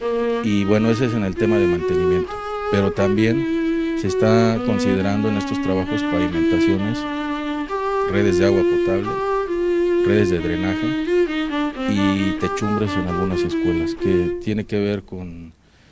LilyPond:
\new Staff \with { instrumentName = "viola" } { \time 4/4 \tempo 4 = 133 ais4 dis'2 f'4 | fis'4 gis'4. fis'8 e'4~ | e'4 fis'4 b4 cis'4~ | cis'4 d'4 e'4 d'4~ |
d'4 g'4 f'2 | g'4 f'2 dis'4~ | dis'8 f'8 dis'8 d'8 c'8 d'8 dis'8 g'8 | gis'8 d'8 g'8 f'8 e'4 f'4 | }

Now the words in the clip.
y bueno, ese es en el tema de mantenimiento. Pero también se está considerando en estos trabajos pavimentaciones, redes de agua potable, redes de drenaje y techumbres en algunas escuelas, que tiene que ver con